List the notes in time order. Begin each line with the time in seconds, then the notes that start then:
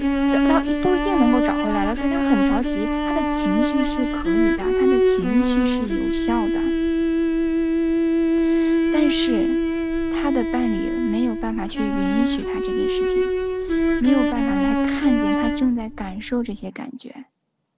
0.00 C#4
0.64 D4
1.96 C#4
2.62 D4
4.25 E4
4.60 F#4
5.21 B3
5.89 E4
11.74 C#4
12.41 F#4
13.69 E4
14.05 D4
14.35 C#4
15.03 D4